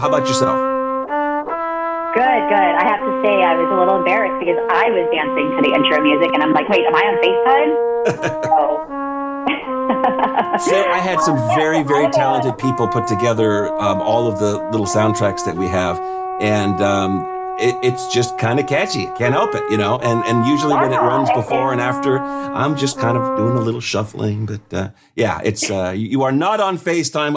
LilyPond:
\new Staff \with { instrumentName = "trombone" } { \time 4/4 \tempo 4 = 81 c'4. d'8 e'4 d'4 | c'2 ais4 c'4~ | c'4 ais2 dis'4 | cis'4 c'4 f'4 dis'4 |
cis'8 dis'8 f'4 dis'2 | f'4 fis'2.~ | fis'2 gis'4 f'4 | dis'4 cis'2 c'4 | }